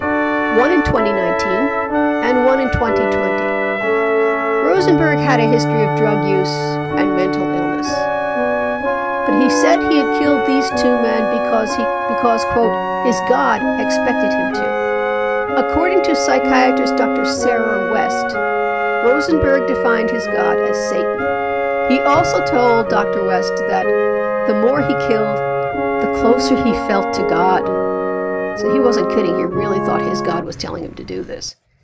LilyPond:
<<
  \new Staff \with { instrumentName = "trumpet" } { \time 4/4 \tempo 4 = 63 d''4 e''4 fis''4 e''4~ | e''4 fis''2.~ | fis''16 gis''2 fis''4 gis''8.~ | gis''4~ gis''16 ais''4 gis''4 fis''8.~ |
fis''16 f''2 fis''4 f''8.~ | f''16 dis''2 f''4.~ f''16 | dis''2 f''2~ | f''4 dis''2 cis''4 | }
  \new Staff \with { instrumentName = "horn" } { \time 4/4 a'2. b'4 | a'1~ | a'16 d''4 cis''8 b'8 a'4 d''8.~ | d''16 cis''2 dis''4 c''8.~ |
c''16 cis''2.~ cis''8.~ | cis''4~ cis''16 c''4 cis''4.~ cis''16~ | cis''4 c''4 cis''4 gis'4 | ais'2 gis'8 fis'8 f'4 | }
  \new Staff \with { instrumentName = "trombone" } { \time 4/4 fis'4 e'4 d'2 | cis'4 d'2~ d'16 fis'8.~ | fis'4~ fis'16 f'4 fis'4.~ fis'16~ | fis'16 f'4 fis'4 dis'4 gis'8.~ |
gis'2~ gis'16 fis'4 gis'8.~ | gis'16 ais'4 gis'2~ gis'8. | ais'4 gis'2 cis'4~ | cis'2 c'4 gis4 | }
  \new Staff \with { instrumentName = "tuba" } { \time 4/4 d'4 cis'4 d'4 g4 | a4 d2~ d16 d'8.~ | d'16 cis'8 b8 cis'8 d'4 cis'8 b8.~ | b16 cis'4 fis4 c'4 gis8.~ |
gis16 cis'4 c'4 ais4 gis8.~ | gis16 fis4 gis4 cis'4 cis8. | fis4 gis4 cis4 cis'8 c'8 | ais8 gis8 fis4 gis4 cis4 | }
>>